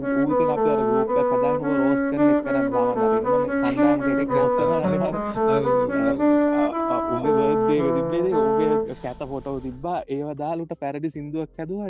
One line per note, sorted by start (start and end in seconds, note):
0.00 0.27 C#4
0.28 0.54 B3
0.54 1.06 A3
1.06 1.59 B3
1.60 2.14 C#4
2.15 2.42 D4
2.44 2.70 C#4
2.70 2.94 B3
2.94 3.20 A3
3.23 3.46 B3
3.46 3.72 C#4
3.75 3.98 D4
3.98 4.25 C#4
4.28 4.81 B3
4.82 5.09 F#3
5.11 5.34 G#3
5.34 5.61 A3
5.62 5.87 B3
5.87 6.13 C#4
6.18 6.71 D4
6.71 7.22 E4
7.22 7.76 A3
7.76 8.29 E3
8.30 8.84 A3